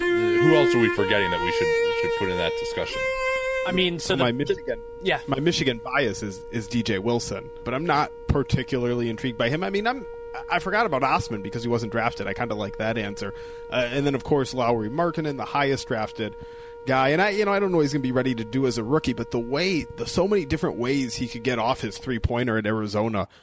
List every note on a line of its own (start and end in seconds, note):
0.00 0.96 F4
0.96 2.89 A#4
2.91 3.85 C5
3.85 22.24 A#4